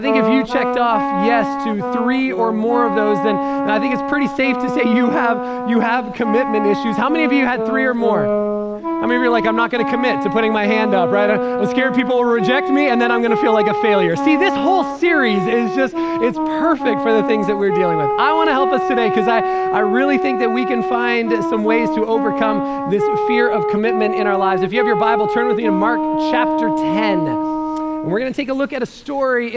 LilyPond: \new Staff \with { instrumentName = "saxophone" } { \time 4/4 \tempo 4 = 68 a8 b8 cis'4 b8 fis8 cis'4~ | cis'4 b2 cis'4 | b8 a8 gis4 e'4 cis'4 | b2 fis'4 gis'4 |
cis'4 fis'4 e'8 dis'8 cis'4 | gis'4 fis'2. | e'8 dis'8 cis'4 gis'4 fis'4 | gis'4 dis'2. | }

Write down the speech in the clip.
think if you checked off yes to three or more of those, then I think it's pretty safe to say you have, you have commitment issues. How many of you had three or more? How many of you are like, I'm not going to commit to putting my hand up, right? I'm scared people will reject me and then I'm going to feel like a failure. See, this whole series is just, it's perfect for the things that we're dealing with. I want to help us today because I, I really think that we can find some ways to overcome this fear of commitment in our lives. If you have your Bible, turn with me to Mark chapter 10. And we're going to take a look at a story